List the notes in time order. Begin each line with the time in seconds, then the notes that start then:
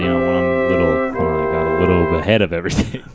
0.00 C4 G4 C5 E5
1.10 A#3 E4 G4 C5